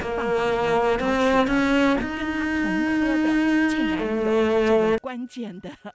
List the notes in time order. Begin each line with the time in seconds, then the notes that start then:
0.00 A#3
1.00 C4
1.47 C#4
2.00 D#4
3.98 A3